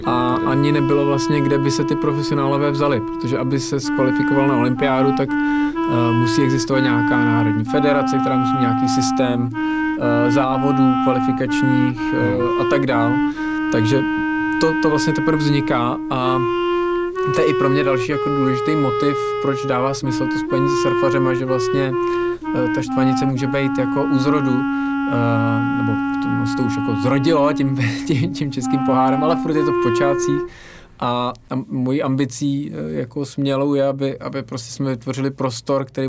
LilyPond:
\new Staff \with { instrumentName = "clarinet" } { \time 4/4 \tempo 4 = 63 e'1 | d'4 c'8 d'8 e'4 d'4 | c'2 dis'8 d'8 c'4 | d'8 dis'8 f'8 d'8 dis'2~ |
dis'4 f'4 fis'4 gis'4~ | gis'4 dis'8 f'4 fis'8 f'8 dis'8 | c'8 cis'2.~ cis'8~ | cis'2 c'4 f'4 | }